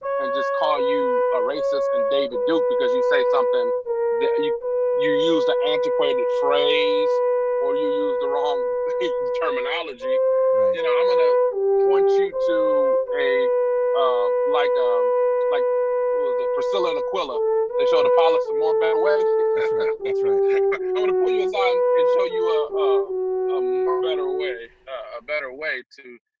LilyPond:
\new Staff \with { instrumentName = "horn" } { \time 4/4 \tempo 4 = 78 cis''4 b'4 cis''4 b'4~ | b'4 ais'4 b'2~ | b'1~ | b'4 c''4 b'4 g'4 |
c''4 b'2.~ | b'2~ b'8 a'8 b'4 | a'2 g'4 fis'4 | b'4 a'8 g'8 fis'2 | }